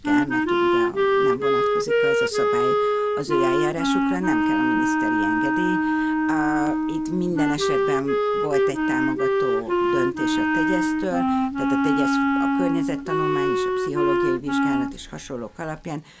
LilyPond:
\new Staff \with { instrumentName = "clarinet" } { \time 4/4 \tempo 4 = 129 d'8 dis'8 f'4 g'4 gis'4 | ais'4 gis'2 f'4 | cis'4 dis'2.~ | dis'2.~ dis'8. d'16~ |
d'16 g'4 gis'4 g'8 dis'4 g'16~ | g'8. f'4 dis'2 c'16~ | c'8. cis'2.~ cis'16 | fis'2 f'4 cis'4 | }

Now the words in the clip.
kell, mert hogy ugye nem vonatkozik ez a szabály az ő eljárásukra, nem kell a miniszteri engedély. Itt minden esetben volt egy támogató döntés a tegyesztől, tehát a tegyesz a környezettanulmány és a pszichológiai vizsgálat és hasonlók alapján